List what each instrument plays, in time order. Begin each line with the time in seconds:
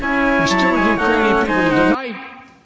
0.00 bassoon C#4, cello E4, viola C#5, trumpet G#5
0.49 bassoon F#3, trumpet A5
0.74 bassoon G#3, trumpet G#5
0.97 bassoon A3, cello D#4, trumpet F#5
1.21 cello C#4
1.46 bassoon G#3, cello D#4, viola C5, trumpet G#5
1.71 trumpet F#5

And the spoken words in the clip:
We stood with the Ukrainian people. To tonight,